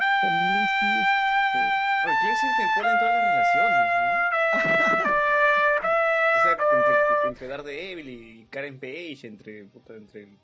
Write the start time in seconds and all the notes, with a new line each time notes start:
0.00 G5
2.06 A5
2.82 F5
4.31 E5
5.04 D5
5.83 E5
6.58 D5